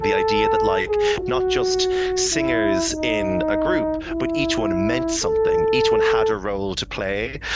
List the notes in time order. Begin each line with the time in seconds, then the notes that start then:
0.00 A4
0.86 G#4
1.16 F#4
2.31 E4
2.88 D#4
4.06 E4
5.21 A4